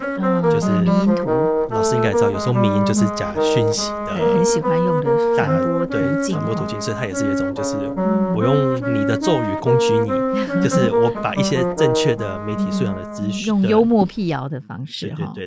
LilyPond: \new Staff \with { instrumentName = "bassoon" } { \time 4/4 \tempo 4 = 143 cis'8 c'8 ais8 gis8 g8 f8 dis4 | a4 ais8 gis8 g4 gis4 | dis4 gis4 ais4 b4 | ais4 c'4 cis'4 gis4~ |
gis4 cis'4 cis4 fis4 | c'4 cis'4 dis'4 ais4 | c'4 cis'8 c'8 ais8 gis8 g8 f8 | dis4 gis2. | }